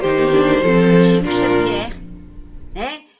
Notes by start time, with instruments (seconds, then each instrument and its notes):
0.00 cello D#3, viola D#4, violin G4 C5
0.32 viola D4
0.62 cello F3, viola C4, violin A4
1.20 cello A#2, viola D4, violin F4 A#4